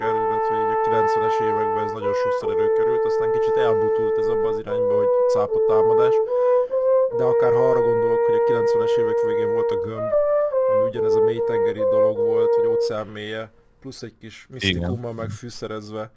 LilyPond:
\new Staff \with { instrumentName = "horn" } { \time 4/4 \tempo 4 = 148 a'1~ | a'4 b'4 a'2~ | a'2.~ a'8 b'8~ | b'4. a'2 b'8~ |
b'8 c''4 ais'2~ ais'8~ | ais'1~ | ais'8 dis''8 d''4 c''4 a'4 | ais'4 c''4 ais'2 | }